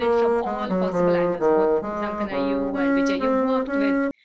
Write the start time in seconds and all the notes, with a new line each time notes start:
0.00 A#3
0.45 G#3
0.68 F#3
0.91 F3
1.39 D#3
1.81 G#3
2.30 C#3
2.72 C#4
3.19 C4
3.66 C#4